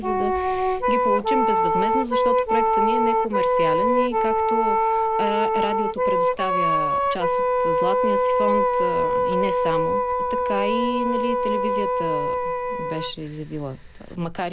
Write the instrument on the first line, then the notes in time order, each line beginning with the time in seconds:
saxophone
0.01 F#4
0.80 B4
1.23 A4
2.09 B4
2.45 A4
3.31 B4
4.09 A4
5.95 B4
6.36 C#5
7.18 B4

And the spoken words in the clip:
за да ги получим безвъзмезно, защото проектът ни е некомерциален и както радиото предоставя част от златния си фонд и не само, така и нали, телевизията беше изявила, макар